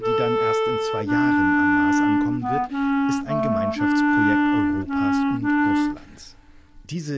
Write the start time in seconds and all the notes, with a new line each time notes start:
0.00 A4
1.04 D4
2.39 B3
2.70 C#4
3.24 A3
3.75 D4
4.85 C#4
5.39 D4